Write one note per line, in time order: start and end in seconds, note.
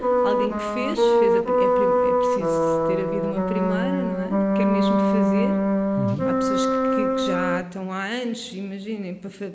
0.00 0.48 B3
0.48 0.95 G#3
0.95 1.43 A#3
1.45 2.39 B3
2.39 3.34 E3
3.34 4.29 F#3
4.29 6.17 G3
6.17 7.60 C4